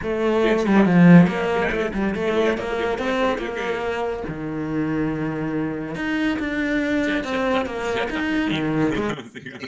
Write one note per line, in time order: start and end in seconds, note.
0.02 0.66 A3
0.66 0.85 G3
0.85 1.27 F3
1.27 1.69 A#3
1.71 1.92 A3
1.93 2.14 G3
2.15 2.57 A3
2.57 2.98 A#3
2.98 3.38 C4
3.38 4.23 A#3
4.28 5.95 D#3
5.95 6.38 D#4
6.39 7.24 D4
7.24 7.66 C4
7.66 8.08 A#3
8.10 8.51 D#4
8.51 8.94 D#3
8.95 9.14 G#3